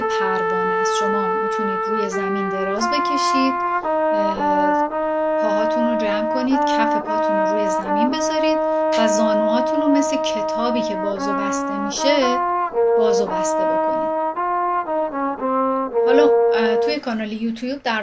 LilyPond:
\new Staff \with { instrumentName = "trombone" } { \time 4/4 \tempo 4 = 113 a'1 | g'4~ g'16 f'2 dis'8.~ | dis'16 d'4 dis'2~ dis'8.~ | dis'16 d'4 dis'4. d'8 dis'8.~ |
dis'1~ | dis'4 cis'4. dis'8 f'4 | ais4 dis'2 f'4 | dis'8 cis'8 c'4 ais2 | }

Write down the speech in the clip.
پروانه است. شما می‌تونید روی زمین دراز بکشید پاهاتون رو جمع کنید کف پاتون رو روی زمین بذارید و زانوهاتون رو مثل کتابی که باز و بسته میشه باز و بسته بکنید. حالا توی کانال یوتیوب در